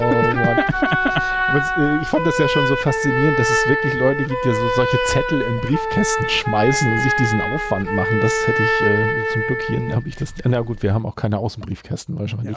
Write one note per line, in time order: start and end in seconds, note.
0.00 0.34 A4
0.34 0.70 G4
0.71 2.14 F#4
2.14 2.85 B4
2.85 4.28 A4
4.29 5.72 B4
5.72 6.43 A4
6.43 7.85 G#4
7.85 9.99 A4